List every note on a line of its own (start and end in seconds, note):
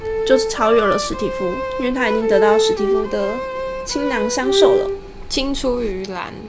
0.00 0.54 A4
0.54 1.10 D5
1.12 1.93 C5
1.93 2.21 B4
2.21 2.76 A4
2.76 3.03 G4
3.03 3.87 C5
3.88 4.41 B4
4.41 4.97 G4